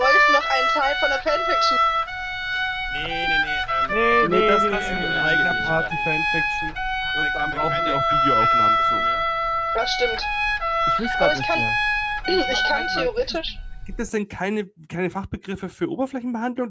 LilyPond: \new Staff \with { instrumentName = "oboe" } { \time 4/4 \tempo 4 = 147 d''4 e''4 fis''4 e''4~ | e''4 fis''2~ fis''8 g''8~ | g''8 fis''8 e''8 d''4 e''4 fis''8~ | fis''2~ fis''8 gis''4.~ |
gis''8 fis''2 e''4.~ | e''1 | fis''4 gis''4 e''4 fis''4 | gis''2 fis''2 | }